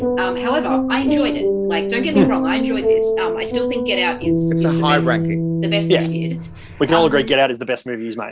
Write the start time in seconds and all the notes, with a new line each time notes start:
0.00 B3
0.67 C4
1.07 D4
1.39 G3
2.12 C4
2.81 A3
3.50 B3
4.22 E3